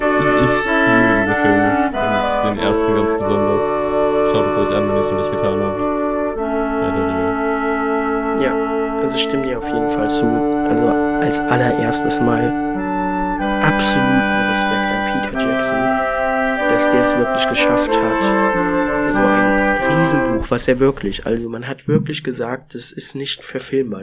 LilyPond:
<<
  \new Staff \with { instrumentName = "flute" } { \time 4/4 \tempo 4 = 94 d''4 e''4 fis''4 e''8 d''8 | cis''4 d''2.~ | d''2 e''2~ | e''2. fis''4~ |
fis''1 | a''4 g''2. | e''2 d''4 e''8 d''8 | c''2 b'4 c''4 | }
  \new Staff \with { instrumentName = "oboe" } { \time 4/4 a'2. b'4 | a'1~ | a'1~ | a'1~ |
a'1~ | a'4 b'2. | g'1 | a'2 g'2 | }
  \new Staff \with { instrumentName = "clarinet" } { \time 4/4 fis'4 e'4 d'8 cis'8 b4 | e'4 fis'2.~ | fis'2 cis'2~ | cis'2. d'4~ |
d'1~ | d'1 | c'2 d'4 c'8 d'8 | e'4 d'2 e'4 | }
  \new Staff \with { instrumentName = "bassoon" } { \time 4/4 d'4 cis'4 d'4 gis4 | a4 d2.~ | d4 d'4 a2~ | a2. d4~ |
d1 | fis4 g2. | c4 c'4 b4 c'8 b8 | a8 g8 f8 d8 g4 c4 | }
>>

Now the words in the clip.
Ich, ich liebe diese Filme und den ersten ganz besonders. Schaut es euch an, wenn ihr es noch nicht getan habt. Herr der Ringe. Ja. Also ich stimme dir auf jeden Fall zu. Also als allererstes mal absoluten Respekt an Peter Jackson, dass der es wirklich geschafft hat, so ein Riesenbuch, was er wirklich, also man hat wirklich gesagt, das ist nicht verfilmbar,